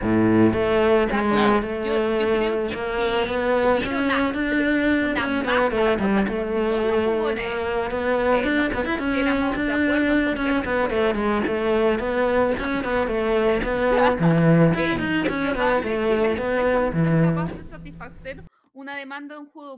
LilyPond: \new Staff \with { instrumentName = "cello" } { \time 4/4 \tempo 4 = 110 a,4 a4 gis4 a4~ | a4 ais4 b4 cis'4 | d'4. cis'8 b8 a8 g8 a8~ | a4. ais4 b4 d'8 |
b16 e'16 cis'4 d'4. cis'8 b8 | a8 gis8 a4 b4 cis'8 b8 | a4 b4 e4 e'8 dis'8 | cis'8 b8 a4 b4 e4 | }